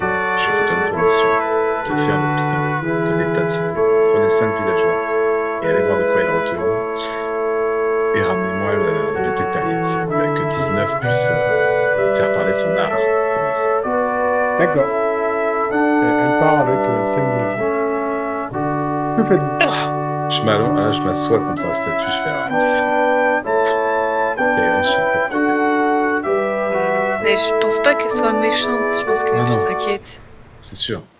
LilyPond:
<<
  \new Staff \with { instrumentName = "trumpet" } { \time 4/4 \tempo 4 = 64 d''4 cis''8 b'2~ b'8 | cis''2 b'4 cis''4~ | cis''2~ cis''8. e''4 fis''16~ | fis''8. e''2 d''4 e''16~ |
e''8. fis''4 e''2 d''16~ | d''2. e''8 fis''8 | g''4 a''4 g''4 fis''4 | e''2 d''2 | }
  \new Staff \with { instrumentName = "horn" } { \time 4/4 a'2. gis'4 | a'2 b'4 a'4~ | a'2.~ a'8. d''16~ | d''4.~ d''16 cis''4 b'4 a'16~ |
a'4.~ a'16 b'4 a'4~ a'16~ | a'1 | b'4 cis''4 b'4 a'4 | b'4 a'4. gis'8 a'4 | }
  \new Staff \with { instrumentName = "trombone" } { \time 4/4 fis'4 e'4 fis'4 e'4~ | e'1~ | e'4.~ e'16 fis'4 e'4 b'16~ | b'4.~ b'16 a'4 fis'4 e'16~ |
e'8. d'2 cis'4 fis'16~ | fis'2. e'4 | d'4 e'4 d'8 e'8 fis'4 | g'8 fis'8 e'4 d'8 e'8 fis'4 | }
  \new Staff \with { instrumentName = "tuba" } { \time 4/4 fis8 gis8 a4 d4 e4 | a2 gis4 a4~ | a4~ a16 gis8 fis8 e8 d8 cis8 b,16~ | b,16 a8 g4 a4 b4 cis'16~ |
cis'8. d'4 g4 a4 d16~ | d2 d'4 cis'4 | b4 a4 b8 cis'8 d'4 | g4 a4 b4 a4 | }
>>